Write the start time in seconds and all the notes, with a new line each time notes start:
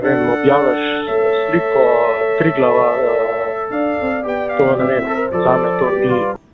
0.00 D4 A4 D5 F#5
1.05 A3 C#5 E5
3.70 D4 D5 F5
4.01 C4
4.23 B3 G4 G5
4.48 F5
4.76 C4 E5
5.05 A4 C5
5.15 A#4
5.31 F3 A4 D5
5.84 G3 G4 B4
6.09 F4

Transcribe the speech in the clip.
vem, objaviš sliko Triglava, uh, to ne vem, za me to ni